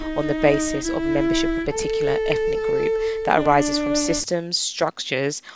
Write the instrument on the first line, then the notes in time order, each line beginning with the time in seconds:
viola
0.00 D#4
0.83 E4
1.70 A4
3.36 D4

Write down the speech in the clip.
on the basis of membership of a particular ethnic group that arises from systems, structures,